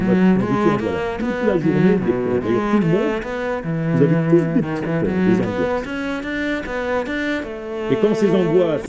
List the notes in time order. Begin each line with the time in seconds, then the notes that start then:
0.00 F#3
0.40 G#3
0.79 A#3
1.21 B3
1.62 F#3
2.01 B2
2.41 G#3
2.82 A3
3.23 B3
3.63 E3
4.62 D#3
4.85 E3
5.06 F#3
5.43 B3
5.85 C#4
6.23 D4
6.66 B3
7.06 D4
7.43 A3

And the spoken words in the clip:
va- en veux-tu, en voilà. Toute la journée, des peurs. D'ailleurs, tout le monde, vous avez tous des petites peurs, des angoisses. Et quand ces angoisses